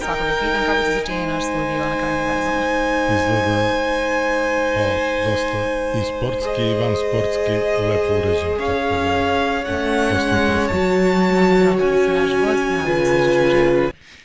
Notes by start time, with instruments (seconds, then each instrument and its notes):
0.00 viola D#4, cello D#4, violin A#4 G5
1.03 cello G#3, violin C5 G#5
6.41 viola G#4, violin D#5
8.58 cello C#4, violin C#5 F5
9.64 cello A3, viola C#4, violin F#5
10.16 cello G#3
10.67 cello F#3, viola F#4, violin A5
11.78 cello C#4, violin G#5
12.83 cello C#3, viola F4, violin B4